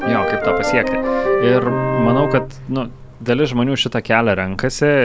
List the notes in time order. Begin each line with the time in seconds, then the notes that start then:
0.00 C4 G4 D#5 G5
0.20 A#3
0.41 A3 C4 F5
0.61 B3 D4 D5
0.81 C4 D#4 C5 D#5
1.03 F4 D5
1.24 G3 G4
1.41 B4
1.64 C3 D#4 G4 C5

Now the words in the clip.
Jo, kaip tą pasiekti. Ir manau, kad, nu, dalis žmonių šitą kelią renkasi